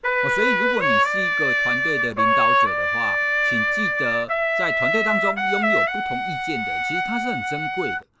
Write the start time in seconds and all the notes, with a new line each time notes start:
0.03 B4
0.81 C#5
1.04 D5
2.16 C#5
2.66 D5
4.28 E5
5.36 F#5
5.62 E5
5.87 F#5